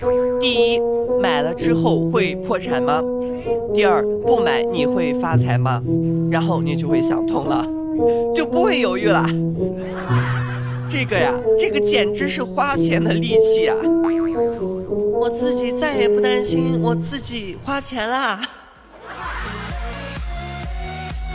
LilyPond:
\new Staff \with { instrumentName = "tuba" } { \time 4/4 \tempo 4 = 113 b4 ais4 b4 e4 | fis4 b4. ais8 gis4 | ais4 b4 b,4 e4~ | e4 e'4 dis'4 ais4 |
b4 e4 fis4 b,4~ | b,4 b8 a8 gis4 fis4 | e4 a4 e'4 ais8 fis8 | gis8 ais8 b4 gis4 e4 | }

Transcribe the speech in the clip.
第一，买了之后会破产吗？第二，不买你会发财吗？然后你就会想通了，就不会犹豫了。这个呀，这个简直是花钱的利器啊！我自己再也不担心我自己花钱啦。